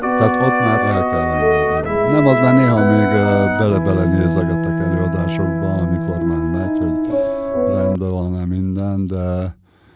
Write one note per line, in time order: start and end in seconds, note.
0.00 1.38 B3
0.00 1.83 F#4
0.00 7.05 B4
0.00 0.92 D5
0.93 1.84 D#5
1.38 1.84 A3
1.84 2.75 G#3
1.84 3.21 E4
1.84 2.75 E5
2.76 3.67 B3
2.76 3.67 F#5
3.21 3.66 D#4
3.66 6.17 E3
3.66 7.95 E4
3.66 7.95 G#5
6.18 6.61 E4
6.61 7.06 D#4
7.09 7.54 C#4
7.09 7.95 C#5
7.54 7.95 B3